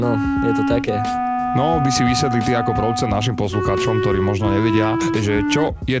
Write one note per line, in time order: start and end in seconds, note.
0.00 0.84 C#4
0.84 3.49 B3
3.49 4.37 F#4
4.37 5.24 E4
5.24 5.68 D4